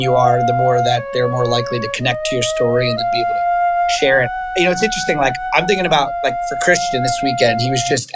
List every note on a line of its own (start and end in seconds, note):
0.00 0.95 F5
0.95 1.95 C#5
1.98 2.97 D#5
2.97 3.96 F5
3.96 5.96 F#5
5.99 7.98 F5